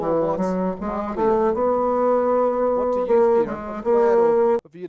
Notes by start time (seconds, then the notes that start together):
0.00 E3
0.36 F#3
0.80 G#3
1.15 A3
1.53 B3
3.07 A#3
3.45 G#3
3.84 A#3